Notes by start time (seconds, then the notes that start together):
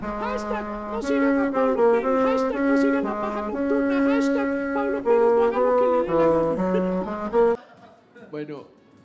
0.01 G#3
1.01 C#4
1.52 C4
1.76 A#3
2.02 C4
2.53 C#4
3.02 G#3
3.52 C#4
5.04 A#3
5.53 B3
6.06 E3
6.56 F#3
7.05 G#3
7.31 A#3